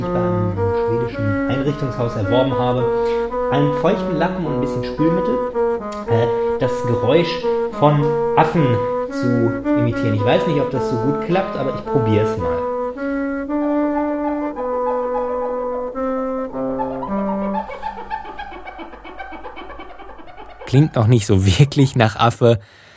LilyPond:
\new Staff \with { instrumentName = "bassoon" } { \time 4/4 \tempo 4 = 109 f4 ais4 cis'4 gis4 | cis'8 b8 ais4 b4 fis4 | b,4 b4 ais8 gis8 ais4 | b4. ais8 gis8 ais4 b8~ |
b8 cis'4 d'8 cis'8 b4 a8~ | a8 gis4 a4 b4 cis'8~ | cis'8 d'2 b4.~ | b4 c'4 c4 g4 | }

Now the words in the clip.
ich beim äh, schwedischen Einrichtungshaus erworben habe, einem feuchten Lappen und ein bisschen Spülmittel, äh, das Geräusch von Affen zu imitieren. Ich weiß nicht, ob das so gut klappt, aber ich probiere es mal. Klingt noch nicht so wirklich nach Affe,